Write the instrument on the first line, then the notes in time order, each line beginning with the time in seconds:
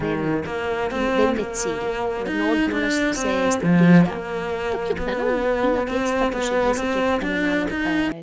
cello
0.00 D#3
0.45 A#3
0.90 C4
1.37 A#3
2.26 D#4
2.71 D4
3.15 C4
3.63 F3
4.06 A#3
4.98 B3
5.87 C4
6.32 B3
6.76 C4
7.22 D4
7.70 D#4